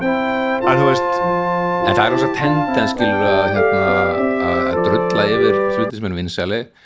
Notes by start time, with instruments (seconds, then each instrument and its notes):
0.00 tuba C4, trombone E4, horn C5, trumpet G5
0.60 tuba F4, trombone F4, trumpet A5
1.21 tuba F3
1.81 tuba F4
2.07 tuba E4, trombone G4
2.38 tuba D4, trombone F4, horn F5
2.66 tuba C4, trombone E4
2.95 tuba B3, trombone D4, horn D5, trumpet G5
3.25 tuba G3
3.53 tuba A3, trombone G4, trumpet F5
3.86 tuba B3
4.12 tuba C4, trumpet E5
4.44 horn C5
4.71 tuba F3, trombone A4, trumpet D5
5.31 tuba G3, trombone G4, horn B4